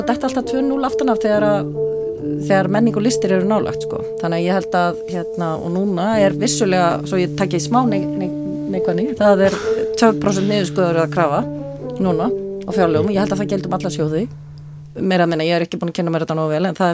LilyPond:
\new Staff \with { instrumentName = "tuba" } { \time 4/4 \tempo 4 = 137 d'8 c'8 ais4 a4 d4 | a4 d2 a4~ | a1~ | a2 d2~ |
d2 d'2 | a4 gis4 a4 d4~ | d2 d'8 cis'8 b8 a8 | g4 a4 d2 | }